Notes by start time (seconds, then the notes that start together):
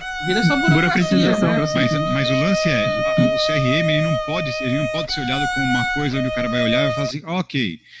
0.00 F#5
1.00 D#5
5.08 F#5
6.12 D#5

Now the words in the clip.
vira essa burocracia. Né? Mas, mas, o lance é, o CRM ele não pode, ele não pode ser olhado como uma coisa onde o cara vai olhar e vai falar assim, ok,